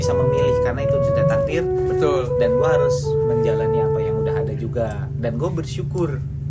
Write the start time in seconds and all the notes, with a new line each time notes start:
0.00 B4
0.76 C#5
1.49 F#4
2.26 B4
3.02 A4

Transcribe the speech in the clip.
bisa memilih karena itu sudah takdir. Betul. Dan gue harus menjalani apa yang udah ada juga. Dan gue bersyukur